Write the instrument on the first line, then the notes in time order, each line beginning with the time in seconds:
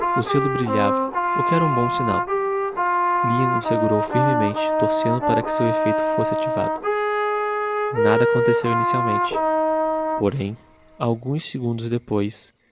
trombone
0.00 F4
0.26 G4
0.66 C4
1.14 F4
2.27 G4
2.76 F4
3.63 D#4
4.09 D4
4.53 D#4
5.20 D4
5.44 D#4
6.83 G#4
7.94 A#4
8.63 F4
9.33 D#4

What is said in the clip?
o selo brilhava, o que era um bom sinal. Liam o segurou firmemente, torcendo para que seu efeito fosse ativado. Nada aconteceu inicialmente. Porém, alguns segundos depois,